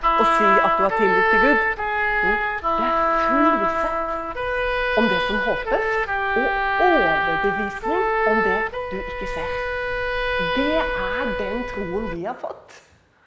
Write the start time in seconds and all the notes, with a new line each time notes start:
0.02 E4
0.89 A4
1.77 G#4
2.62 E4
4.35 B4
5.65 A4
6.06 G4
7.82 A4
8.72 B4